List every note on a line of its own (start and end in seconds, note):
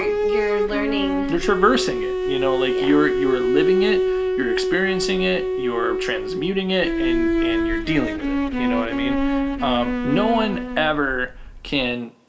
0.00 0.68 G#4
0.70 1.38 C#4
1.39 6.83 F#4
6.83 7.85 E4
7.85 8.19 D#4
8.20 8.51 C#4
8.51 8.85 B3
8.90 9.58 C#4
9.58 10.94 B3